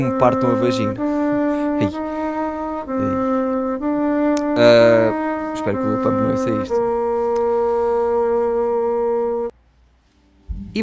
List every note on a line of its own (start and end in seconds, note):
0.00 0.95 C4
0.97 1.91 D4
1.91 2.86 D#4
2.86 3.79 C4
3.79 4.74 D4
4.79 5.71 D#4
5.71 6.67 C4
6.68 9.50 A#3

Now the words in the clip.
me partam a vagina. ei, ei. Uh, espero que o Lil Pump não ouça isto. E